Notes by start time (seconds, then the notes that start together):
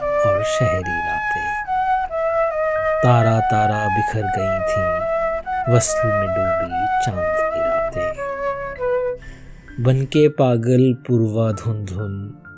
0.00 D5
0.38 D#5
0.82 G#5
1.65 F#5
2.09 E5
2.50 D#5
3.12 E5
3.34 F#5
3.71 G#5
4.19 F#5
4.38 E5
4.58 D#5
4.99 E5
5.44 F#5
5.64 E5
5.85 D#5
6.25 E5
6.68 F#5
7.12 D#5
7.50 E5
7.93 D#5
8.16 C#5
8.77 B4